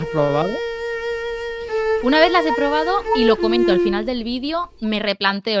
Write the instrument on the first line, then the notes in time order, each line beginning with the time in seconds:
viola
0.00 A#4
1.69 A4
2.01 A#4
3.04 A4
3.38 F4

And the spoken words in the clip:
has probado, Una vez las he probado y lo comento al final del vídeo, me replanteo